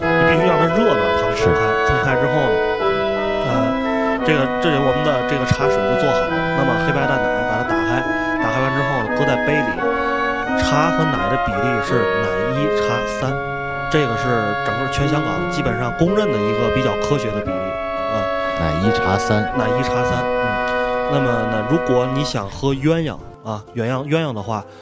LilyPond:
<<
  \new Staff \with { instrumentName = "clarinet" } { \time 4/4 \tempo 4 = 86 e''2 fis''2 | e''2 dis''2 | e''4 g''4 fis''4 gis''4 | a''4 gis''4 fis''2 |
f''4 dis''2 f''4~ | f''2. dis''4~ | dis''4 e''2 fis''4 | dis''1 | }
  \new Staff \with { instrumentName = "oboe" } { \time 4/4 gis'8 a'8 b'4 cis''4 b'4~ | b'4. a'8 b'2~ | b'1 | cis''4 gis'4 cis''4 dis''4~ |
dis''8 cis''4. c''4 cis''4~ | cis''2. c''4~ | c''4 cis''2. | b'1 | }
  \new Staff \with { instrumentName = "trombone" } { \time 4/4 b4 e'2 dis'4 | e'8 dis'8 e'4 fis'2 | b4 e'4 dis'4 e'4~ | e'4 dis'4 cis'4 dis'4 |
f'8 gis'8 ais'4 gis'2~ | gis'1~ | gis'2. fis'4~ | fis'1 | }
  \new Staff \with { instrumentName = "tuba" } { \time 4/4 e8 fis8 gis4 a4 b8 a8 | g4 c'4 b2 | g8 fis8 e4 b4 e'8 dis'8 | cis'4 b4 ais4 c'4 |
cis'4 fis4 gis4 cis4~ | cis4. dis8 f8 fis8 gis4~ | gis4 cis'2 ais4 | b1 | }
>>